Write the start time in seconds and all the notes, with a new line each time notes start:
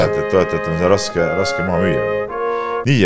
0.00 G#3 G#4 C5 D#5
1.14 C#4 C#5 F5
1.70 G#3 C5 D#5
2.28 A#3 F4 A#4 C#5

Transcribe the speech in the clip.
et, et toetajatel on see raske, raske maha müüa võib-olla nii,